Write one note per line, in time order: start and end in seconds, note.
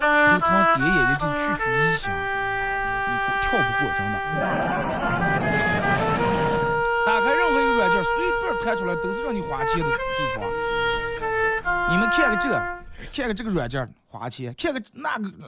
0.00 0.39 D4
0.40 0.79 E4
0.79 1.19 F#4
1.19 1.58 D4
1.58 1.98 A4
2.02 5.00 G4
5.00 5.19 F4
5.19 5.39 G4
5.41 5.81 G#4
5.81 5.98 G4
5.98 6.18 A4
6.18 9.57 A#4
9.57 9.77 A4
9.80 9.98 A#4
9.98 10.38 C5
10.40 11.20 A#4
11.21 11.61 A4
11.64 12.84 F4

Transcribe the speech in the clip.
头疼点眼，也就是区区一响，你过跳不过，真的。打开任何一个软件，随便弹出来都是让你花钱的地方。你们看个这，看个这个软件花钱，看个那个